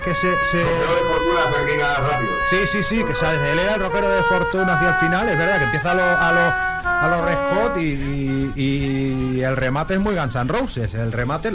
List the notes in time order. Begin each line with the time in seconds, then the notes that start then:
0.00 C#5
0.66 B4
1.94 C#5
2.96 B4
3.88 A#4
4.56 F#4
5.19 G#4
5.85 F#4
6.83 F4
7.18 C#4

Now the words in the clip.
Que se, se... Rockero de fortuna termina rápido. Sí, sí, sí, que desde él era el rockero de fortuna hacia el final, es verdad que empieza a los a los a los Red Hot y, el remate es muy Guns N' Roses, el remate es